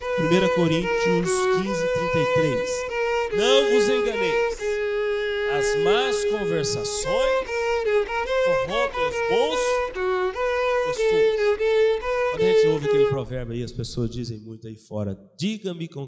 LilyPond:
\new Staff \with { instrumentName = "violin" } { \time 4/4 \tempo 4 = 145 b'2 ais'4 fis'4 | b'2. ais'4 | gis'2 ais'4 gis'4~ | gis'1~ |
gis'4 c''4 ais'4 gis'8 ais'8 | c''4 cis''8 b'8 ais'4 b'4 | fis'4 b'4. a'4 gis'8 | a'4 b'4 a'4 gis'4 | }